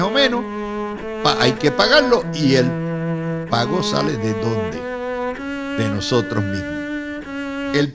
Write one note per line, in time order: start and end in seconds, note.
0.00 0.31 A3
0.33 0.96 G#3
1.01 1.57 A3
1.57 2.19 B3
2.22 3.47 E3
3.49 4.11 G#3
4.11 4.73 A3
4.73 5.35 B3
5.37 5.96 C#4
5.96 7.21 D4
7.24 7.85 C#4